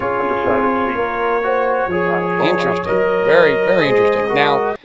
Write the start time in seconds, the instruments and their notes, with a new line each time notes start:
0.00 tuba C#4, trombone F4, horn G#4, trumpet C#5
0.47 tuba C4
0.95 tuba A#3, horn A#4
1.42 trombone F#4, horn C5
1.87 tuba F3, trombone G#4, horn C#5
2.84 tuba F#3, trombone A#4, trumpet D#5
3.79 tuba G#3, trombone G#4, horn C5
4.29 trombone F#4, horn A#4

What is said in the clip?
undecided seats uh, fall out. Interesting. Very, very interesting. Now,